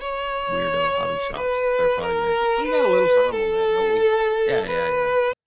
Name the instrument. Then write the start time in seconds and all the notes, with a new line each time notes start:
violin
0.00 C#5
1.36 B4
2.01 A#4
2.65 B4
3.32 A4
4.67 B4